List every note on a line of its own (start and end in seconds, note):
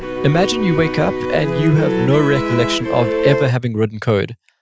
0.00 1.41 B2
0.00 1.38 D#4
0.00 1.41 F#4
0.00 2.11 B4
1.38 1.75 E3
1.38 3.49 E4
1.38 1.74 G#4
1.74 2.10 F#3
1.74 2.10 A4
2.10 2.80 G#3
2.10 2.80 B4
2.10 2.81 E5
2.80 3.50 A3
2.80 3.51 A4
2.80 3.51 C5